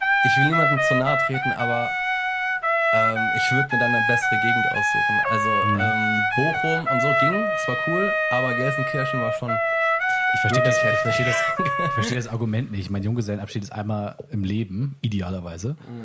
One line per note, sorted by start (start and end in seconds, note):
0.00 0.51 G5
0.51 0.76 E5
0.76 1.02 D#5
1.05 1.31 E5
1.33 1.42 F#5
1.42 1.55 G5
1.58 2.61 F#5
2.61 3.14 E5
3.15 3.67 F#5
3.69 4.21 G#5
4.21 4.74 F#5
4.74 5.24 G#5
5.24 5.76 C#5
5.78 6.31 F#5
6.31 6.54 G#5
6.54 6.80 F#5
6.85 7.31 E5
7.31 9.42 D#5
9.47 10.00 E5
10.00 10.52 F#5
10.52 11.05 D#5
11.05 11.56 E5
11.56 12.09 C#5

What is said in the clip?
ich will niemandem zu nahe treten, aber ähm, ich würde mir dann eine bessere Gegend aussuchen. Also Mhm. ähm, Bochum und so ging, es war cool, aber Gelsenkirchen war schon Ich verstehe das, ich verstehe das, ich verstehe das Argument nicht. Mein Junggesellenabschied ist einmal im Leben, idealerweise.